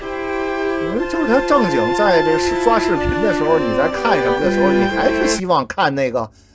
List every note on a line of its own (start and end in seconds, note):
0.00 0.97 E4
0.00 0.96 G4
0.00 2.95 C5
0.00 0.99 G5
0.96 3.91 F4
0.96 2.44 F4
0.96 3.94 A5
2.45 2.94 E4
2.95 3.44 D4
2.95 4.41 D5
3.47 3.93 C4
3.92 4.42 B3
3.92 4.41 G4
3.92 5.40 G5
4.41 4.90 G3
4.41 4.90 F4
4.41 4.89 B4
4.89 5.39 A3
4.89 5.39 E4
4.89 5.38 C5